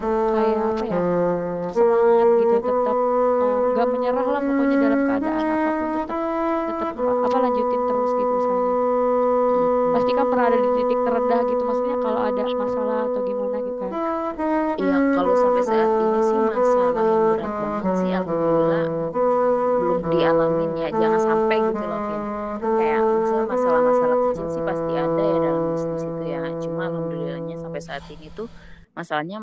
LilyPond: \new Staff \with { instrumentName = "bassoon" } { \time 4/4 \tempo 4 = 69 a4 f4 ais4 b4~ | b4 cis'4 dis'4 e'4 | b1~ | b1 |
e'8 dis'8 cis'8 b8 a4 b8 a8 | gis8 fis8 e4 b4 e4 | a4 gis4 a4 b4 | e1 | }